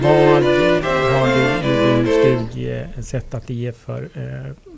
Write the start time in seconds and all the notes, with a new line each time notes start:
0.00 D#4 F4 A4 C5
0.40 D4 B4 D5
0.81 C4 G4 C5 E5
1.03 A#3
1.20 A3 C4 F5
1.42 D4
1.61 G#3 E4 B4 D5
2.04 A3 A4 C5